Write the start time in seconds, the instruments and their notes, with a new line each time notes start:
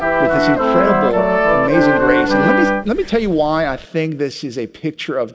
0.00 bassoon E3, clarinet E4, oboe G4, flute E5
0.28 clarinet D4, oboe F#4
0.56 bassoon A3, clarinet C4, oboe E4, flute C5
0.83 bassoon G3, clarinet B3
1.11 bassoon F#3, clarinet A3, oboe A4, flute D5
1.43 bassoon E3
1.69 bassoon D3, clarinet D4, oboe G4, flute C5
2.00 oboe F#4
2.26 bassoon G3, oboe G4, flute B4